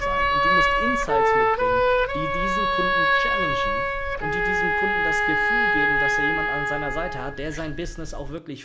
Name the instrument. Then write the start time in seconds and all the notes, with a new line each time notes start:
oboe
0.00 C#5
1.08 A4
1.57 B4
2.07 C#5
4.20 G#4